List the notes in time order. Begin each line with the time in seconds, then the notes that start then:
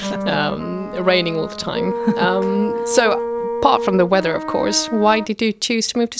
0.00 G3
0.57 G#3
1.73 A#3
4.12 D#4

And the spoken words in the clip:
um, raining all the time. Um, so, apart from the weather, of course, why did you choose to move to